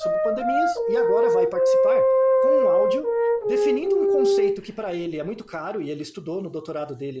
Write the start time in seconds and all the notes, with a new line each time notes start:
0.00 D#5
0.39 F5
0.76 A#4
1.51 C5
3.03 A#4
3.41 G#4
3.82 G4